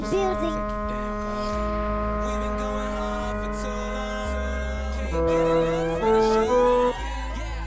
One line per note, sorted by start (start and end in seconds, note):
0.00 5.08 G#3
5.10 6.00 E3
6.00 6.46 A3
6.46 6.91 B3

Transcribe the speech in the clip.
Blags little, in the building. Take you down, cuz. We've been going hard for too long. Can't get enough with the shoe on.